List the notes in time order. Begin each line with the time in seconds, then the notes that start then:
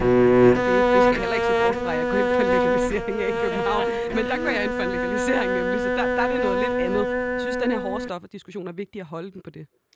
0.00 B2
0.55 B3
1.15 A#3
1.73 B3
2.92 A#3
4.12 B3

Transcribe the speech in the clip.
Fordi det, det, det skal jeg heller ikke se bort fra, at jeg går ind for en legalisering af i København. Men der går jeg ind for en legalisering nemlig, så der, der er det noget lidt andet. Jeg synes, den her hårde stoffer diskussion er vigtig at holde den på det.